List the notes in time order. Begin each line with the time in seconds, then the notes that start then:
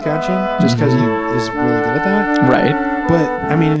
0.00 G#3 B3 B4 E5
0.77 A3 E4 A4 C#5
1.51 D3 D4 F#5
2.24 D4
2.66 C#4
3.02 B3
3.38 A3 C#4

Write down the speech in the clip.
catching just because Mm-hmm. he is really good at that. right? But I mean, and